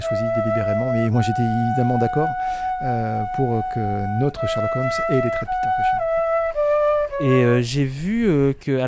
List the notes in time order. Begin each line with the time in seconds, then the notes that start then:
0.00 E5
1.08 F#5
4.34 E5
5.45 F#5
5.98 E5
6.54 D5
7.09 C#5